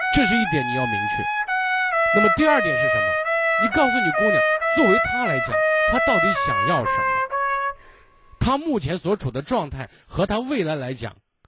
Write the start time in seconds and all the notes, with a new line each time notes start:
0.00 F#5
0.45 G#5
1.47 F#5
1.91 E5
2.39 D#5
3.24 E5
3.71 F#5
4.13 D#5
4.60 E5
5.04 F#5
5.25 E5
5.50 D#5
5.94 E5
6.35 C#5
6.84 C5
7.30 C#5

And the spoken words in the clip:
这是一点你要明确。那么第二点是什么？你告诉你姑娘，作为她来讲，她到底想要什么？她目前所处的状态和她未来来讲，